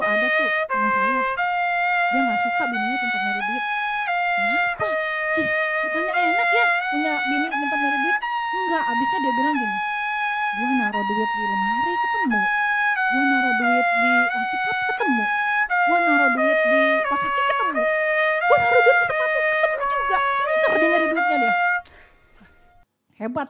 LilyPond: \new Staff \with { instrumentName = "trumpet" } { \time 4/4 \tempo 4 = 88 dis''4 c''4 f''2 | fis''4 gis''4 f''4 dis''4~ | dis''4 f''4 fis''4 gis''4 | ais''2 gis''2 |
ais''2 gis''4 fis''4 | f''4 fis''4 gis''4 f''4 | dis''4 cis''4 dis''4 f''4 | dis''4 cis''4 dis''4 f''4 | }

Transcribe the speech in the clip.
ada tuh teman saya, dia nggak suka bininya pinter nyari duit. Kenapa? Cih, bukannya enak ya punya bini minta nyari duit? Enggak, abisnya dia bilang gini, gua naruh duit di lemari ketemu, gua naruh duit di Alkitab ketemu, gua naruh duit di kosaki ketemu, gua naruh duit di sepatu ketemu juga, pinter dia nyari duitnya dia. Hebat